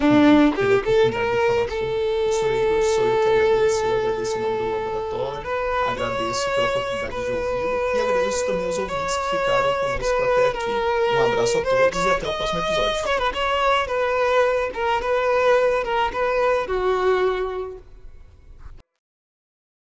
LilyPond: \new Staff \with { instrumentName = "violin" } { \time 4/4 \tempo 4 = 108 d'4 g'8 a'8 ais'4 a'4~ | a'1~ | a'4.~ a'16 b'4 cis''4~ cis''16~ | cis''8. b'2.~ b'16 |
cis''2 b'4 ais'4~ | ais'4 c''8 cis''8 dis''4. cis''16 b'16 | cis''4 b'4. ais'8 b'4~ | b'8 ais'8 b'4 fis'2 | }